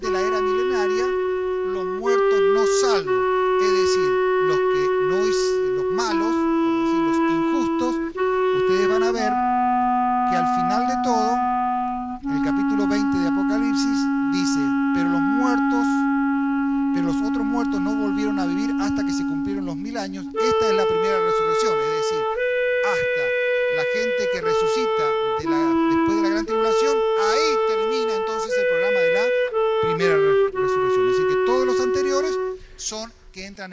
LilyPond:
\new Staff \with { instrumentName = "clarinet" } { \time 4/4 \tempo 4 = 59 fis'2 g'4 fis'4~ | fis'2 e'2 | fis'4 b2. | cis'1~ |
cis'1 | a'2 b'2 | a'4 e'4 a'2 | b'4 a'8 g'8 fis'2 | }